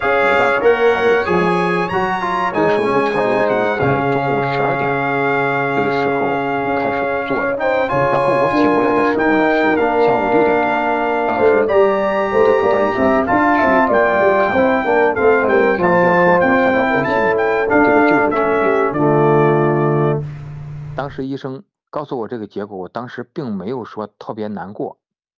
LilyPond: <<
  \new Staff \with { instrumentName = "trumpet" } { \time 4/4 \tempo 4 = 95 f''4 fis''4 gis''4 ais''4 | gis''4. fis''8 f''2~ | f''1 | g''8 gis''2 g''4 f''8~ |
f''2~ f''8 ais''4.~ | ais''4 a''4 g''2 | f''8 g''8 a''4 g''4 a''8 g''8 | f''4 e''4 d''2 | }
  \new Staff \with { instrumentName = "horn" } { \time 4/4 cis''1~ | cis''4 c''4 gis'2~ | gis'2.~ gis'8 cis''8 | c''8 cis''4 ais'2~ ais'8~ |
ais'2 c''8 d''4 c''8 | d''8 e''8 f''8 e''8 d''4 c''8 ais'8 | a'8 ais'8 c''4.~ c''16 ais'16 a'4~ | a'4. g'8 f'2 | }
  \new Staff \with { instrumentName = "trombone" } { \time 4/4 gis'4 ais'4 gis'4 fis'8 f'8 | dis'8 cis'8 dis'4 cis'2~ | cis'1 | dis'8 f'2 dis'4 d'8~ |
d'2~ d'8 g'4.~ | g'4 f'2 e'8 d'8 | c'4 f'4. e'4. | d'4 cis'4 a2 | }
  \new Staff \with { instrumentName = "tuba" } { \time 4/4 cis'4 ais4 f4 fis4 | gis2 cis2~ | cis2~ cis8 cis'4.~ | cis'8 cis4 d'4 dis'4 ais8~ |
ais2 a8 g4 a8 | ais8 c'8 d'8 c'8 ais8 g8 c'8 ais8 | a8 g8 f4 c'4 cis'4 | d'4 a4 d2 | }
>>